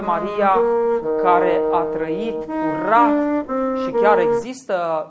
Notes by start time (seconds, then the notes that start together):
0.00 G#3
0.52 A#3
1.01 D#3
2.46 D#4
2.95 D4
3.47 C4
3.92 A#3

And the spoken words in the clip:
Maria care a trăit curat și chiar există